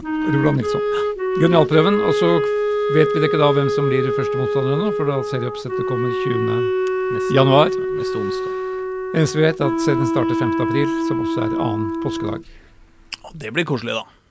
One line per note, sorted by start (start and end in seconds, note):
0.00 0.57 D#4
0.58 1.15 G#4
1.15 1.68 F#4
1.68 5.64 G#4
5.66 9.59 F#4
9.59 12.42 E4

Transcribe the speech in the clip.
Roland Nilsson. Genialprøven. Og så vet vi ikke da hvem som blir første motstander nå, for da serieoppsettet kommer 20. Neste, januar. neste onsdag. Eneste vi vet, er at serien starter 5. april, som også er annen påskedag. Det blir koselig, da.